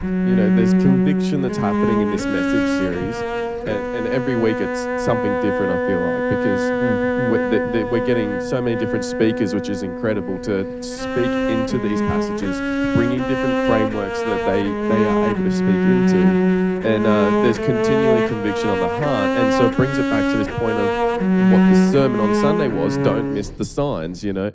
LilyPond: \new Staff \with { instrumentName = "cello" } { \time 4/4 \tempo 4 = 82 fis2 gis4 cis'4 | ais4 b2.~ | b1~ | b2. c'4 |
gis4 cis'4 c'4 ais4 | gis4 fis2 gis4 | a4 ais4 c'4 cis'4 | ais4 fis4 gis4 cis4 | }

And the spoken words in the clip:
You know, there's conviction that's happening in this message series, and, and every week it's something different. I feel like because Mm, we're, the, the, we're getting so many different speakers, which is incredible to speak into these passages, bringing different frameworks that they they are able to speak into, and uh, there's continually conviction on the heart, and so it brings it back to this point of what the sermon on Sunday was, don't miss the signs, you know.